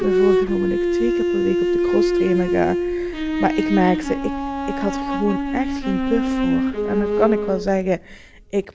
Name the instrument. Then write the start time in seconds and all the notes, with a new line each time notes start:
viola
0.00 F#4
0.48 F4
3.13 D#4
4.03 C#4
5.82 C4
6.73 G#3